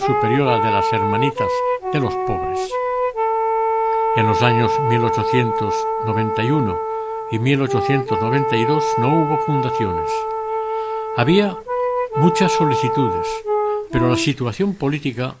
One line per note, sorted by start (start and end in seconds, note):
0.00 0.41 G#4
0.44 1.33 A4
1.35 1.79 B4
1.79 2.68 F#4
2.69 3.13 B4
3.13 7.61 A4
7.63 8.05 G4
8.05 11.63 A4
11.65 12.09 B4
12.09 13.42 A4
13.42 13.87 G#4
13.87 14.32 E4